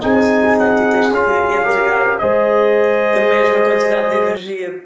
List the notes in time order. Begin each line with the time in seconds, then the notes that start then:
0.00 C4 D#4 G#4 G#5
0.58 F#5
1.11 C#4 F4 F5
1.63 G4 A#4
2.18 G#3 G#4 C5 D#5